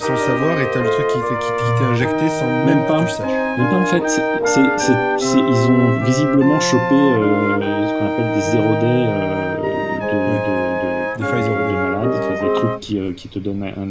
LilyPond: <<
  \new Staff \with { instrumentName = "trumpet" } { \time 4/4 \tempo 4 = 150 dis''2. d''4~ | d''4 g''2. | gis''2 g''4 f''4 | g''4 e''2. |
a''2 f''4 g''4~ | g''1 | ais''4 gis''2. | f''2 dis''2 | }
  \new Staff \with { instrumentName = "horn" } { \time 4/4 ais'4 c''2 ais'4~ | ais'1 | c''4 ais'2~ ais'8 gis'8 | g'2. c''4~ |
c''2 ais'2~ | ais'1~ | ais'4 c''2. | gis'2 ais'4 gis'4 | }
  \new Staff \with { instrumentName = "trombone" } { \time 4/4 g'2 f'2~ | f'4 dis'2.~ | dis'4 f'4 dis'4 d'4~ | d'4 c'2 g'4 |
f'2. dis'4~ | dis'1~ | dis'1 | cis'2. c'4 | }
  \new Staff \with { instrumentName = "tuba" } { \time 4/4 dis'8 d'8 c'8 ais8 a4 ais4 | ais,4 dis4 dis'4 cis'4 | c'4 d'4 dis'4 ais4 | b4 c'2 c4 |
f2 d'4 dis'4~ | dis'4 dis2. | g4 gis2. | cis'2 g4 gis4 | }
>>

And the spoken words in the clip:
sans le savoir et tu as le truc qui t'est, qui, qui injecté sans même, pas, que tu le saches. Même pas, en fait. C'est, c'est, ils ont visiblement chopé euh, ce qu'on appelle des zéro day euh, de, de, de, des failles de, de malades, des trucs qui, qui te donnent un